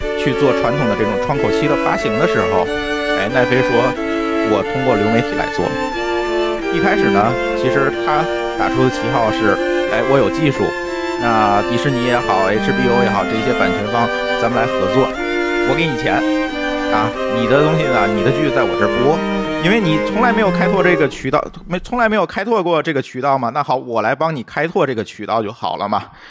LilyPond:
<<
  \new Staff \with { instrumentName = "violin" } { \time 4/4 \tempo 4 = 91 d''2 e''2 | fis''4 g''4 e''4 f''4 | a''2 g''4 f''8 g''8~ | g''1 |
a''2 ais''8 a''8 g''4 | f''4 g''4 dis''4 f''4 | g''2 dis''4 f''8 dis''8 | d''4 dis''4 c''8 ais'8 c''8 cis''8 | }
  \new Staff \with { instrumentName = "violin" } { \time 4/4 a'4 b'4 a'8 b'8 cis''4 | d''4 b'4 a'2~ | a'4 d''4 g'4 c''4 | d''4 c''2.~ |
c''4 d''2 dis''4~ | dis''4 d''4 c''4 ais'4~ | ais'8 c''8 d''4 c''2 | ais'2. gis'4 | }
  \new Staff \with { instrumentName = "viola" } { \time 4/4 fis'2 e'4 a'4~ | a'4 d'4 e'4 d'4~ | d'4 f'4 e'4 f'4~ | f'4 e'8 d'8 e'8 f'8 g'8 e'8 |
f'2. ais4 | c'4 g'2 f'4 | dis'4 d'4 g'4 f'4~ | f'4 dis'2 gis'8 g'8 | }
  \new Staff \with { instrumentName = "cello" } { \time 4/4 d'8 cis'8 b4 cis'4 a4 | d'4 b4 cis'4 d'4~ | d'8 c'8 ais8 a8 ais8 g8 a4 | ais4 c'8 ais8 c'8 d'8 e'8 c'8 |
f'8 e'8 d'8 c'8 ais8 a8 g4 | a4 b4 c'4 d'4 | dis'4 b4 c'8 ais8 a4 | ais8 gis8 g8 dis8 gis8 g8 f8 dis8 | }
>>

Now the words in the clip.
去做传统的这种窗口期的发行的时候，哎，奈飞说，我通过流媒体来做，一开始呢，其实他打出的旗号是，哎，我有技术，那迪士尼也好，HBO 也好，这些版权方，咱们来合作，我给你钱，啊，你的东西呢，你的剧在我这播，因为你从来没有开拓这个渠道，没从来没有开拓过这个渠道嘛，那好，我来帮你开拓这个渠道就好了嘛，